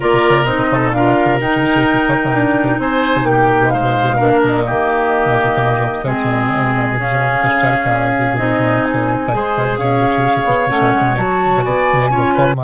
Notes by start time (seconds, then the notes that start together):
0.00 A#3 F4 A#4 D5
0.44 C4 D#4 D#5
0.73 A4
0.92 D4 F4 A#4 F5
1.40 D#4 G5
2.33 D4
2.79 C4 C5 G#5
3.23 A#3 G5
3.30 G4
3.70 G#3 C5 F5
4.16 A#3 D4 A#4
4.43 D#5
4.66 D#3 A#3 G4
6.05 G#3 C4 G#4
6.96 C#4 F5
7.46 C#3
7.90 C#4
8.37 C4 D#4 D#5
8.84 G#5
9.31 G#3 G#4 C5
9.77 C#4 C#5 F5
10.44 B3
10.68 A3 C#4 F#5
10.94 G#3
11.16 F#3 F#4 A5
11.62 B3 D5 G#5
12.09 C#4 F4 C#5
12.33 B4